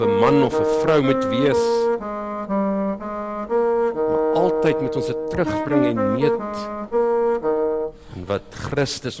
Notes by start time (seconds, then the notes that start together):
0.00 A#3
0.50 D#3
1.02 C4
1.49 A#3
1.99 G#3
2.47 G3
2.99 G#3
3.48 A#3
3.93 D#3
5.44 D#4
5.68 D4
5.95 C4
6.19 A#3
6.38 G#3
6.91 A#3
7.41 D#3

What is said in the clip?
'n man of 'n vrou moet wees maar altyd moet ons dit terugbring en meet aan wat Christus